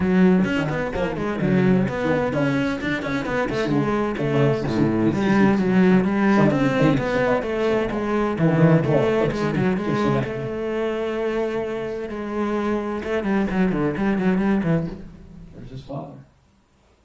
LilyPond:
\new Staff \with { instrumentName = "cello" } { \time 4/4 \tempo 4 = 129 fis4 cis'8 b8 ais8 gis8 fis4 | b4 cis'4 d'8 cis'8 b8 a8 | gis4 a4 a,4 g4 | fis4 g4 c'4 b4 |
a4 gis4 e4 a4 | gis8 fis8 gis4 a2~ | a2 gis2 | a8 g8 fis8 d8 g8 fis8 g8 e8 | }